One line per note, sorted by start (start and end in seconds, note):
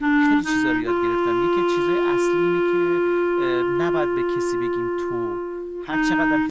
0.00 0.42 D4
0.42 0.83 D#4
0.83 5.87 F4
5.87 6.50 D#4